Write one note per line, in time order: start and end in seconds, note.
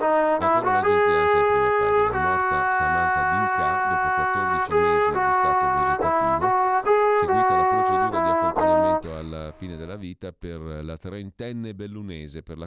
0.00 0.41 D#4
0.41 0.62 E4
0.63 0.83 F#4
0.83 2.11 G#4
2.12 4.69 F#4
4.70 5.13 G#4
5.14 5.99 F#4
6.01 6.41 E4
6.41 6.84 F#4
6.85 7.28 G#4
7.28 8.12 F#4
8.12 8.54 E4
8.59 9.02 D#4